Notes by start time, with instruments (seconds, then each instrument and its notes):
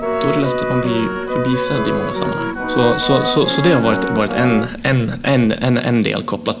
0.00 bassoon A#3, clarinet F#4, oboe C#5, flute E5
0.42 bassoon B3, oboe B4, flute D#5
0.82 bassoon F#3, oboe A#4, flute C#5
1.25 bassoon B3, oboe B4, flute D#5
1.51 flute C#5
1.70 bassoon E3, clarinet G#4
2.10 bassoon F#3, clarinet F#4, oboe A#4
2.34 clarinet E4
2.54 bassoon B2, clarinet D#4, oboe F#4, flute B4
2.99 clarinet B3, bassoon B3, flute D#5
3.39 bassoon F3, clarinet C#4, oboe G#4, flute C#5
3.58 bassoon C#3
3.81 bassoon F#3, oboe F#4, flute A#4
4.24 bassoon F#2, clarinet A#3, oboe C#4, flute F#4